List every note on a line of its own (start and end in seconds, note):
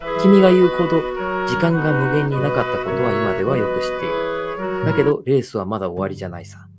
0.00 0.58 E3
0.00 0.59 G#4
0.00 1.14 B4
0.00 0.55 E5
0.55 1.16 B3
0.55 1.73 F#4
0.55 1.12 D#5
1.14 1.75 F#3
1.14 1.71 A#4
1.14 1.68 C#5
1.68 2.30 D#4
1.68 2.28 F#4
1.68 2.25 B4
1.75 2.29 B2
2.29 2.86 B3
2.29 4.04 F#4
2.29 2.87 B4
2.29 2.84 D#5
2.84 3.43 A#3
2.84 3.44 C#5
2.84 3.41 E5
3.43 3.99 B3
3.43 4.57 B4
3.43 3.98 D#5
3.98 4.56 E3
3.98 4.59 G#4
3.98 5.12 C#5
4.56 5.12 F#3
4.56 4.85 F#4
4.56 5.12 A#4
4.85 5.12 E4